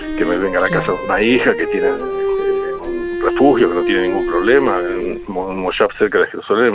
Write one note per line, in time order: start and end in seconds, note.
0.00 0.40 D#4
0.41 1.20 C5
1.20 1.60 A#4
1.60 1.99 G#4
1.99 2.79 G4
2.84 5.24 F4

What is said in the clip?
que me venga a la casa de una hija que tiene eh, un refugio, que no tiene ningún problema, en un Moshab cerca de Jerusalén, en